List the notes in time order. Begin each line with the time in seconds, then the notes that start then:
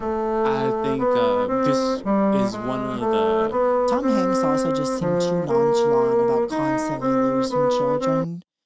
0.00 A3
0.98 B3
1.47 C4
2.05 G3
2.51 G#3
2.99 A3
3.50 B3
4.01 C4
5.00 F3
5.47 A#3
6.50 D#4
7.00 C4
7.49 B3
7.99 C4